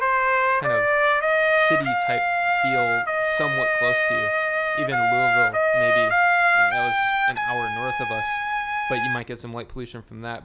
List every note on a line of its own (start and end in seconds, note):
0.00 0.61 C5
0.63 1.21 D5
1.21 1.82 D#5
1.84 3.06 F5
3.06 4.90 D#5
4.91 5.52 F5
5.53 6.10 D#5
6.10 6.71 F5
6.71 7.32 G5
7.35 9.18 G#5